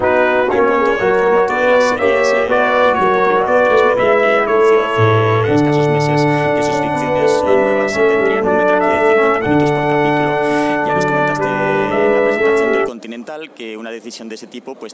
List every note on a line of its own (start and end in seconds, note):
0.00 0.50 B3
0.00 0.46 D#4
0.00 0.73 F#4
0.00 0.50 B4
0.50 1.00 A#3
0.50 0.99 C#4
0.50 1.49 C#5
0.77 0.99 G#4
0.99 1.48 F#3
0.99 1.98 F#4
0.99 1.48 A#4
1.48 1.98 B3
1.48 1.97 B4
1.48 1.98 D5
1.97 2.46 A#3
1.97 2.49 G4
1.97 2.47 C#5
1.97 2.47 E5
2.46 2.96 B3
2.46 3.96 F#4
2.46 2.97 B4
2.46 2.94 D5
2.94 3.47 F#3
2.94 3.43 C#5
3.00 3.48 A#4
3.47 3.69 B3
3.47 4.46 B4
3.47 3.96 D5
3.69 3.94 A3
3.96 4.47 G#3
3.96 5.45 E4
3.96 4.46 E5
4.46 4.97 A3
4.46 6.93 A4
4.46 5.43 C#5
4.97 5.46 A2
5.43 6.44 D3
5.43 7.91 D4
5.43 7.42 F#5
6.44 6.69 D4
6.69 6.93 C#4
6.93 7.18 B3
6.93 7.92 B4
7.18 7.43 A3
7.46 7.94 G3
7.46 8.45 E5
7.91 8.19 A3
7.91 8.41 C#4
7.91 11.40 A4
8.19 8.43 G3
8.43 8.93 F#3
8.43 9.15 D4
8.43 8.80 D5
8.80 9.41 E5
8.93 9.42 A3
9.15 9.40 C#4
9.41 10.94 D3
9.41 12.40 D4
9.41 10.88 F#5
10.88 11.37 F#3
10.88 11.38 D5
11.37 11.87 G3
11.37 11.89 G4
11.37 11.89 B4
11.90 12.39 G#3
11.90 12.37 B4
11.90 12.89 E5
12.37 12.88 A3
12.37 12.89 C#4
12.37 12.62 A4
12.65 12.89 G4